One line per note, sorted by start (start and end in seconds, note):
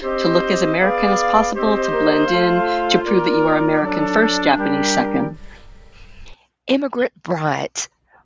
0.00 0.78 C4
0.00 0.76 G4
0.00 0.78 C5
0.00 0.78 D#5
0.78 1.55 B3
0.78 1.52 G#4
0.78 1.54 D5
0.78 1.54 F5
1.52 1.91 C4
1.52 2.28 G4
1.52 3.05 C5
1.52 2.25 D#5
1.91 2.28 A#3
2.25 3.04 A3
2.25 3.82 F4
2.25 3.01 F5
3.04 3.80 A#3
3.04 3.81 A#4
3.04 4.56 D5
3.80 4.56 F#3
3.80 5.34 D4
3.80 4.58 A4
4.56 5.32 G3
4.56 5.34 G4
4.56 5.33 A#4